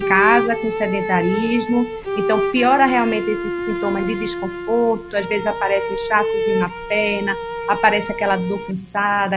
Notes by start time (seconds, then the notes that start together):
0.00 G4
0.48 A4
2.04 G4
2.55 F4
5.14 A#4
6.16 A4
6.68 A#4